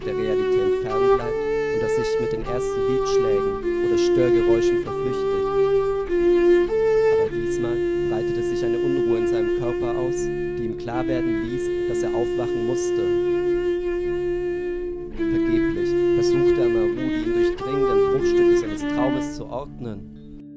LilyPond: \new Staff \with { instrumentName = "viola" } { \time 4/4 \tempo 4 = 99 fis'4. g'8 a'2 | g'2 f'2 | g'2 f'4 a'4 | f'1~ |
f'2 e'4 f'4~ | f'1~ | f'4 e'4 f'2 | dis'8 f'8 g'4 f'8. dis'16 d'4 | }